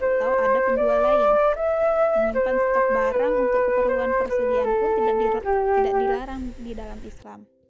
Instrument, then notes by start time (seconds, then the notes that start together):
flute
0.00 C5
0.76 D5
1.55 E5
2.34 C5
3.11 B4
3.88 C5
4.29 B4
4.64 A4
5.44 G4